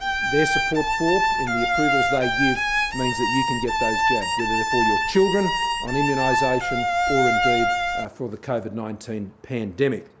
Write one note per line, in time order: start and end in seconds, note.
0.00 0.73 G5
0.75 1.46 A5
1.46 2.20 F5
2.21 2.55 G5
2.55 2.91 G#5
2.91 3.65 A#5
3.67 4.21 A5
4.21 4.39 A#5
4.39 5.12 A5
5.13 5.86 A#5
5.87 6.60 A5
6.60 8.05 F5